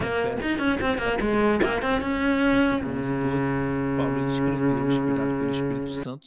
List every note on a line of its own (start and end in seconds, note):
0.00 0.37 A#3
0.42 0.58 D#4
0.58 0.79 C#4
0.80 0.98 C4
0.98 1.18 A#3
1.20 1.61 G#3
1.62 1.82 A#3
1.82 2.01 C4
2.01 2.81 C#4
2.82 6.03 C#3